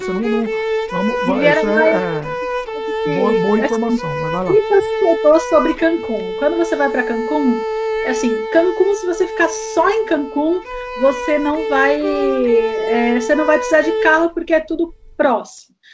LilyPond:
\new Staff \with { instrumentName = "violin" } { \time 4/4 \tempo 4 = 135 fis'8 gis'8 a'4 b'4 a'4~ | a'4 b'4 a'2~ | a'4 b'4 a'2 | b'4 a'2.~ |
a'1~ | a'1 | b'2 a'4 g'4 | a'2 b'4 a'4 | }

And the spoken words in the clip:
Você não. não vamos, Riviera isso é, é Boa, boa informação, mas vai lá. falou sobre Cancún. Quando você vai para Cancún, é assim, Cancún, se você ficar só em Cancún, você não vai, é, você não vai precisar de carro porque é tudo próximo.